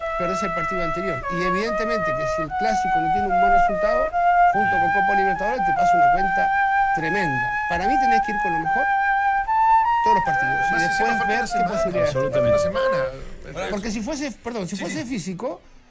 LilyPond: \new Staff \with { instrumentName = "flute" } { \time 4/4 \tempo 4 = 146 e''2. cis''4 | dis''2 fis''2 | f''4 dis''4 f''4 g''4~ | g''4 gis''8 g''8 f''4 g''4~ |
g''4 gis''2 g''4 | gis''4 g''2 a''4 | ais''4 g''2. | f''8 e''8 d''8 c''8 d''4 c''4 | }